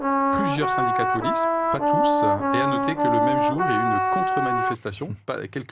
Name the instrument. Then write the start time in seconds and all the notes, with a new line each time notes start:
trombone
0.00 C#4
0.60 F#4
1.21 E4
1.79 D4
2.38 C#4
2.96 D4
3.58 F#4